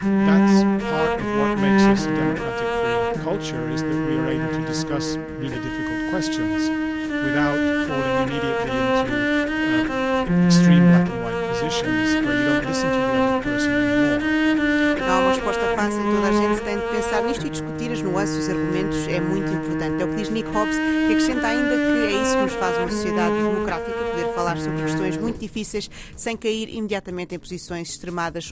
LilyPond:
\new Staff \with { instrumentName = "cello" } { \time 4/4 \tempo 4 = 76 g4 ais8 gis8 g8 dis8 ais4 | dis2. dis'4~ | dis'4 d'4 c'8 ais8 c'8 d'8 | dis'8 c'8 f4 ais4 dis'8 d'8 |
c'4 d'4 dis'8 d'8 c'8 ais8 | gis4 ais4 dis2~ | dis2 dis'4 d'4 | c'8 ais8 gis4 ais4 dis4 | }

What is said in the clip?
that's part of what makes us a democratic free culture is that we are able to discuss really difficult questions without falling immediately into uh, extreme black and white positions where you don't listen to the other person anymore. Não há uma resposta fácil, toda a gente tem de pensar nisto e discutir as nuances e os argumentos é muito importante. É o que diz Nick Hobbs, que acrescenta ainda que é isso que nos faz uma sociedade democrática, poder falar sobre questões muito difíceis sem cair imediatamente em posições extremadas